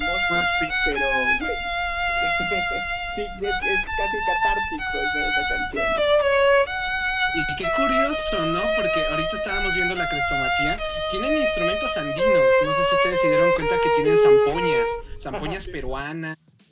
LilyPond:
\new Staff \with { instrumentName = "violin" } { \time 4/4 \tempo 4 = 128 f''4. fis''8 gis''4 f''4~ | f''2.~ f''16 fis''8 gis''16~ | gis''16 a''2 fis''4.~ fis''16~ | fis''16 e''8 d''8 cis''4 fis''4.~ fis''16~ |
fis''16 e''4 dis''2~ dis''8.~ | dis''16 fis''4 f''4.~ f''16 dis''4~ | dis''2 c''4 cis''4 | c''4 ais'4 gis'4 ais'4 | }